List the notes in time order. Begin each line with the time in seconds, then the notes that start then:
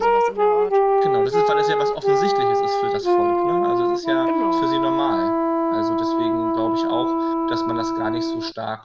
0.00 A#4
0.35 G#4
0.67 G4
1.28 G#4
2.02 G4
3.01 F4
4.00 E4